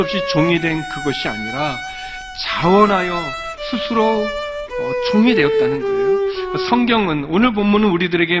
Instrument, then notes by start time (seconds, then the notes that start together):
violin
0.00 C#5
0.54 F#5
2.46 E5
3.57 D5
4.69 B4
5.25 A4
5.80 G4
6.34 F#4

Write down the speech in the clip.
없이 종이 된 그것이 아니라 자원하여 스스로 어, 종이 되었다는 거예요. 성경은 오늘 본문은 우리들에게